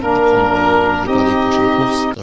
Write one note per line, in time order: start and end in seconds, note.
0.00 1.06 A#3
0.00 1.07 D4
0.00 1.05 A#4
0.00 1.07 A#4
1.05 2.14 C4
1.05 2.14 D#4
1.05 2.12 G4
1.05 2.14 D#5